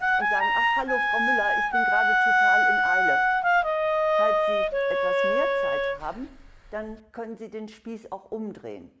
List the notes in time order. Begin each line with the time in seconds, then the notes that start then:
0.00 F#5
0.21 G#5
0.39 A#5
0.86 G#5
1.71 F#5
3.42 F5
3.63 D#5
4.71 C#5